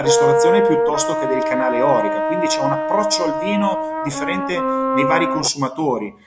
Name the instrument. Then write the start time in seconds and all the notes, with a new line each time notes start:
trombone
0.03 A#3
0.92 D#4
4.11 C#4
4.52 C4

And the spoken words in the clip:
ristorazione piuttosto che del canale Orica, quindi c'è un approccio al vino differente nei vari consumatori.